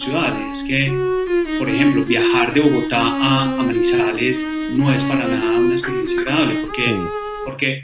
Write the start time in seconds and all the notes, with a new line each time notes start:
0.00 C#4
0.86 F#4
1.26 F4
1.45 D#4
1.63 C#4
2.06 F4
2.50 D#4
2.92 C#4
3.34 C4
3.71 F4
4.16 D#4
4.80 C#4
5.22 C4
5.39 F4
5.84 F#4
6.05 F4
6.27 D#4
6.67 G#4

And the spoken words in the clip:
ciudad. Es que, por ejemplo, viajar de Bogotá a, a Manizales no es para nada una experiencia agradable porque, porque